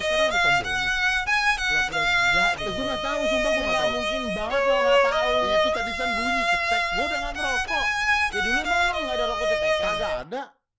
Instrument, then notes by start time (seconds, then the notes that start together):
violin
0.00 D#5
0.30 F5
0.64 F#5
1.26 G#5
1.57 F#5
1.91 F5
2.57 D#5
4.50 C#5
5.11 D#5
5.74 F5
7.35 F#5
7.67 G#5
8.32 F#5
8.64 F5
8.92 D#5